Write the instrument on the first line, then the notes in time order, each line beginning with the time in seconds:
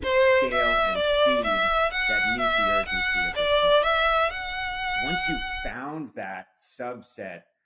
violin
0.03 C5
0.51 E5
0.95 D5
1.43 E5
1.91 F#5
2.37 E5
2.85 F#5
3.35 D5
3.83 E5
4.30 F#5